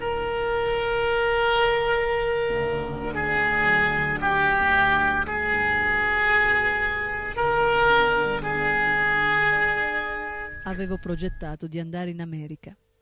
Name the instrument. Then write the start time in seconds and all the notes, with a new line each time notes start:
oboe
0.00 A#4
3.13 G#4
4.21 G4
5.26 G#4
7.36 A#4
8.42 G#4